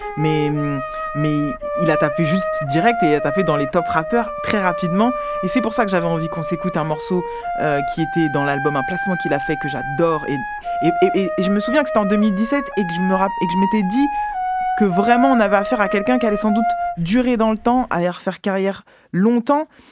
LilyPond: \new Staff \with { instrumentName = "flute" } { \time 4/4 \tempo 4 = 113 gis'4 dis''2 d''4 | dis''4 f''4 dis''4 f''8 dis''8 | d''1~ | d''4 ais'4 f''4 g''4~ |
g''2. gis''4 | f''4 dis''2 cis''4 | gis''4 ais''4 gis''4 fis''4 | f''4 dis''2 f''4 | }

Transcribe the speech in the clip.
Mais, hum, mais il a tapé juste direct et il a tapé dans les top rappeurs très rapidement. Et c'est pour ça que j'avais envie qu'on s'écoute un morceau qui était dans l'album, un placement qu'il a fait que j'adore. Et, et, et- et je me souviens que c'était en 2017 et que je me rapp- et que je m'étais dit que vraiment on avait affaire à quelqu'un qui allait sans doute durer dans le temps, aller refaire carrière longtemps,